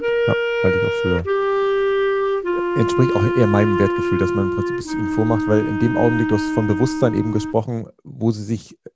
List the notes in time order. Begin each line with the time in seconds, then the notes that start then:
0.00 A#4
1.24 G4
2.43 F4
4.84 D#4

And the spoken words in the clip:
ja, halte ich auch für entspricht auch eher meinem Wertgefühl, dass man im Prinzip es ihnen vormacht, weil in dem Augenblick, du hast von Bewusstsein eben gesprochen, wo sie sich